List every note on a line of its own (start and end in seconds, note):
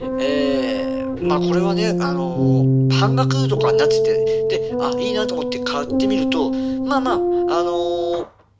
0.01 1.18 C4
1.20 2.35 F3
2.35 3.52 C3
3.55 4.70 A3
4.70 5.87 B3
5.90 7.06 C4
7.06 8.23 F4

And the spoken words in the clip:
えー、まあこれはね、あのー、半額とかになってて、で、あ、いいなと思って買ってみると、まあまあ、あのー、